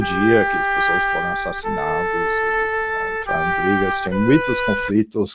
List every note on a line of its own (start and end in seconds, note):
0.00 1.63 G4
1.63 3.25 A4
3.25 4.08 G4
4.11 4.91 B4